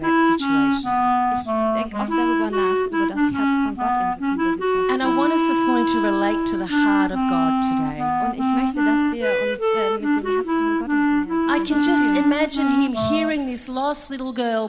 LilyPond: \new Staff \with { instrumentName = "clarinet" } { \time 4/4 \tempo 4 = 144 e'4 cis'4 b4. a8~ | a8 gis8 e'4 fis'4 e'8 d'8 | cis'4 b4 cis'8 e'8 fis'4 | e'1 |
d'4 c'2 b4 | c'4 d'4 b'4 a'4 | d'8 fis'8 e'4 d'4 e'4 | d'2 cis'4 a4 | }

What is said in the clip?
that situation. Ich denke oft darüber nach, über das Herz von Gott in dieser And I Situation. want us this morning to relate to the heart of God today. Und ich möchte, dass wir uns äh, mit dem Herzen von Gottes mehr I can just imagine him hearing this lost little girl